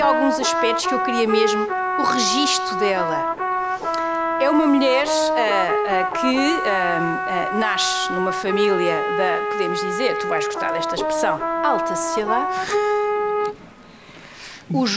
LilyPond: \new Staff \with { instrumentName = "trombone" } { \time 4/4 \tempo 4 = 142 dis'4 e'4 fis'4 gis'4 | fis'2. e'4 | fis'4 e'2. | dis'4 e'8 gis'8 fis'8 e'8 fis'4~ |
fis'1 | gis'1~ | gis'4 e'4 dis'4 e'4~ | e'4 fis'4 gis'2 | }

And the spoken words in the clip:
alguns aspectos que eu queria mesmo o registro dela. É uma mulher uh, uh, que uh, nasce numa família da, podemos dizer, tu vais gostar desta expressão, alta sociedade. Os